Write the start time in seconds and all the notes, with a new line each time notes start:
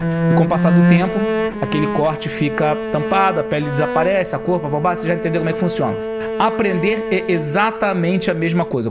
0.00 E3
0.53 F3
1.00 A3
1.52 G#3
2.06 A3
3.60 B3
4.11 A3